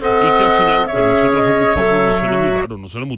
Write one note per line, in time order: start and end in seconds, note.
0.00 0.88 C4
0.00 0.88 A4
0.00 0.87 D#5
0.00 0.86 F#5
0.86 1.76 G#4
0.86 2.63 C#5
0.86 1.30 E5
0.92 1.75 C#4
1.34 1.75 D#5
1.75 2.64 F#3
1.75 2.20 A4
1.75 2.63 E5
2.23 2.66 F#4